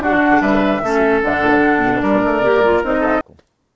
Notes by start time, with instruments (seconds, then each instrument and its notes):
0.00 bassoon D4, clarinet D4, oboe F#4, flute F#5
0.41 bassoon G3, oboe B4, flute E5
0.83 bassoon A3, clarinet C#4, oboe A4
1.21 bassoon D3, clarinet D4, flute F#5
2.01 bassoon G3, oboe A#4, flute D5
2.24 bassoon A3
2.42 bassoon A#3, clarinet G4
2.64 clarinet F4
2.83 bassoon C4, clarinet D#4, flute D#5
3.00 oboe A4